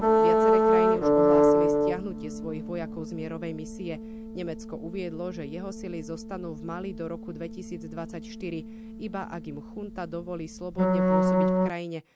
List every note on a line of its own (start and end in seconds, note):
0.00 0.95 A3
1.00 1.93 D3
1.93 10.74 A3
10.77 11.70 F#3